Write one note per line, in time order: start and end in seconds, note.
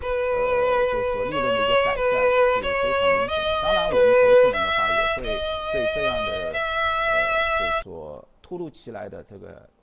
0.01 1.31 B4
1.31 1.96 C#5
1.96 2.61 B4
2.62 3.28 C#5
3.28 3.91 D#5
3.91 4.53 B4
4.53 5.18 E5
5.24 6.53 D#5
6.53 7.82 E5